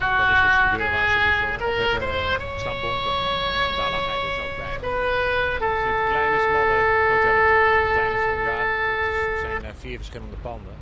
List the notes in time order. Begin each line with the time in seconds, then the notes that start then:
0.00 F#4
0.79 G#4
1.60 A#4
2.00 C5
2.39 C#5
4.82 B4
5.60 A4